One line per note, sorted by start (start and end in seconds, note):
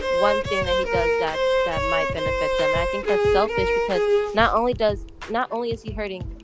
0.00 0.43 C5
0.44 0.64 C#5
0.64 0.84 C5
0.84 1.28 A#4
1.32 1.71 C5
1.71 2.14 C#5
2.17 3.04 C5
3.05 3.48 G#4
3.48 3.91 A#4
3.93 4.36 G#4